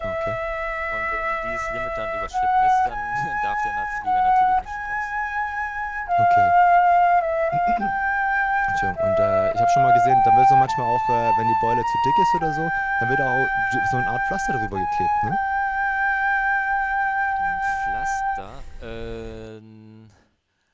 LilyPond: \new Staff \with { instrumentName = "flute" } { \time 4/4 \tempo 4 = 104 e''1 | fis''4 gis''2 fis''4 | gis''2~ gis''8 f''4.~ | f''8 e''8 f''8 g''2 e''8~ |
e''8 f''4 g''4 a''4.~ | a''8 ais''4 g''2~ g''8~ | g''4. gis''4 g''4.~ | g''1 | }